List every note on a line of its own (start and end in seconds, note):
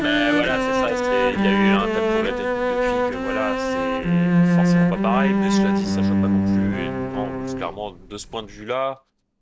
0.00 0.45 D4
0.46 0.88 C4
0.88 1.33 B3
1.35 1.80 G3
1.80 2.25 A3
2.27 3.13 B3
3.13 4.02 C4
4.03 4.93 F3
4.95 5.85 G3
5.85 6.72 G2
6.72 7.61 C3